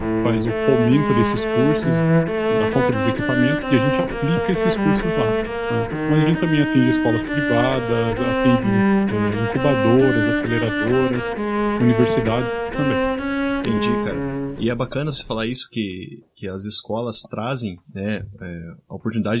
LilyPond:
\new Staff \with { instrumentName = "cello" } { \time 4/4 \tempo 4 = 132 a,4 a4 gis4 a4 | e4 a4 b8 c'8 d'4 | c'4 ais4 a8 g8 a4 | ais4 dis4 dis'2 |
d'4 ais4 c'4 g4 | gis8 ais8 c'4 d'4 dis'8 d'8 | c'8 ais8 gis4 a4 ais4 | c'4 cis'4 gis4 cis4 | }